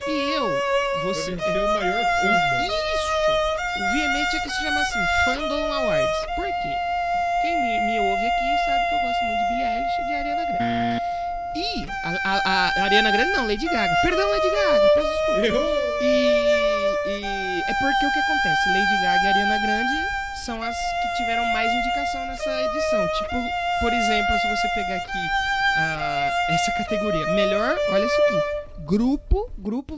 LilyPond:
\new Staff \with { instrumentName = "violin" } { \time 4/4 \tempo 4 = 67 cis''4. dis''8 f''4 dis''4 | f''4 fis''8 f''8 dis''4 f''4~ | f''1~ | f''4~ f''16 g''2 f''8 dis''16~ |
dis''16 d''8 dis''8 d''2 g''8.~ | g''2. f''4~ | f''4 dis''4 f''2 | g''4 f''4 dis''4 d''4 | }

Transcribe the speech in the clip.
E eu. Vai Você. vencer o maior fandom. Isso! O VMA tinha que se chamar assim: Fandom Awards. Por quê? Quem me, me ouve aqui sabe que eu gosto muito de Billie Eilish e de Ariana Grande. E a, a- a Ariana Grande não, Lady Gaga. Perdão, Lady Gaga, peço desculpa. Errou! E, e é porque o que acontece? Lady Gaga e Ariana Grande são as que tiveram mais indicação nessa edição. Tipo, por exemplo, se você pegar aqui ah, essa categoria, melhor, olha isso aqui. Grupo, grupo